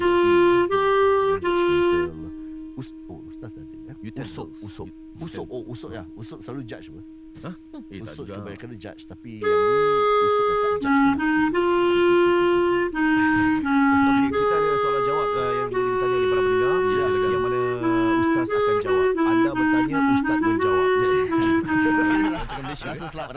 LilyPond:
\new Staff \with { instrumentName = "clarinet" } { \time 4/4 \tempo 4 = 86 f'4 g'4 f'4 dis'4~ | dis'1~ | dis'1~ | dis'4. gis'2 cis'8 |
dis'8 f'2 dis'4 cis'8~ | cis'8 gis'2 fis'4.~ | fis'4. e'4 gis'8 fis'8 e'8 | dis'8 cis'8 dis'16 e'16 fis'4 e'8 dis'4 | }